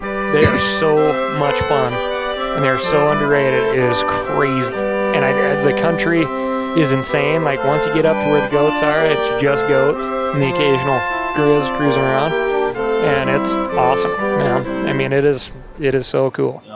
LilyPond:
<<
  \new Staff \with { instrumentName = "oboe" } { \time 4/4 \tempo 4 = 127 d''2 e''4 fis''4 | g''8 fis''8 e''4 d''4 c''4 | d''4 e''4 d''2~ | d''4 e''2. |
f''4 g''4 a''4 g''4 | f''4 e''4 a''2~ | a''4 g''2 f''4 | e''4 d''2 c''4 | }
  \new Staff \with { instrumentName = "violin" } { \time 4/4 b'2 c''2 | d''4. c''4 b'8 a'4 | g'1~ | g'2. c''4~ |
c''4 b'4 d''2 | c''1 | d''2 g'4 a'4 | e'4 a'4 g'8 f'8 e'4 | }
  \new Staff \with { instrumentName = "trombone" } { \time 4/4 g'2. a'4 | g'2 a'8 e'4. | d'4 c'4 b2~ | b4 c'2 g'4 |
a'4 d'4 f'4 g'4 | a'4 g'4 f'2~ | f'2 e'8 d'8 c'4~ | c'2 b4 g4 | }
  \new Staff \with { instrumentName = "bassoon" } { \time 4/4 g2 c'4 b8 a8 | b4 c'4 f8 g8 a4 | b4 c'4 g2~ | g4 c'2 b4 |
a4 g4 d'4 ais4 | a8 ais8 c'4 f4 f'8 e'8 | d'8 c'8 ais8 a8 ais4 a4 | g4 f4 g4 c4 | }
>>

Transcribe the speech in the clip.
they are so much fun and they're so underrated. It is crazy, and I uh, the country is insane. Like once you get up to where the goats are, it's just goats and the occasional grizz cruising around. And it's awesome, man. I mean, it is it is so cool.